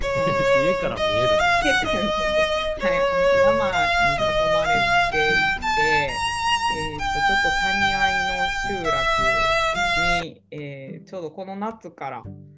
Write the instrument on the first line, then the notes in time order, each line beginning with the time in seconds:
violin
0.01 C#5
0.96 D#5
1.39 F5
1.61 F#5
1.84 D#5
2.79 C#5
3.72 F5
4.18 D#5
4.64 F5
5.11 G5
5.62 A5
6.07 A#5
6.98 G5
8.84 E5
9.74 F5